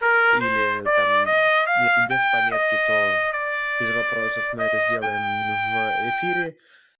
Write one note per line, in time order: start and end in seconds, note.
0.01 0.40 A#4
0.40 0.82 C5
0.85 1.25 D5
1.25 1.66 D#5
1.66 2.08 F5
2.09 2.51 G5
2.51 3.32 D#5
3.32 4.57 D5
4.58 4.99 D#5
5.01 6.46 G5